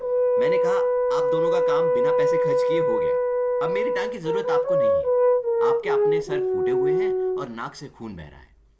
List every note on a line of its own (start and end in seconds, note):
0.00 4.23 B4
4.24 4.44 A#4
4.44 4.64 B4
4.64 5.03 C#5
5.03 5.43 B4
5.43 5.83 A#4
5.83 6.23 G#4
6.27 7.48 F#4